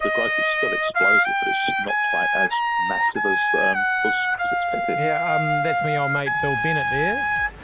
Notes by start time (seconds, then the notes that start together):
0.00 D#5
0.94 F5
1.24 G5
1.87 G#5
2.50 A#5
3.14 G#5
3.74 F#5
4.38 F5
6.24 G#5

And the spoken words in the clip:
the growth is still explosive, but it's just not quite as massive as um, was was expected. Yeah, um, that's my old mate Bill Bennett there.